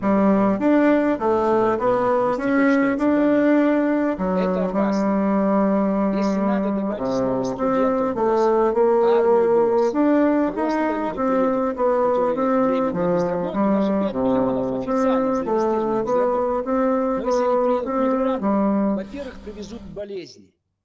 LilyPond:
\new Staff \with { instrumentName = "bassoon" } { \time 4/4 \tempo 4 = 101 g4 d'4 a4 b4 | cis'4 d'2 fis4 | g2.~ g8. c16~ | c8. c'4 a4 ais4~ ais16~ |
ais8. d'4 dis'4 c'4 b16~ | b8. c'4 f4 g4 c16~ | c4 c'4 a4 b4 | c'4 b4 c'4 g4 | }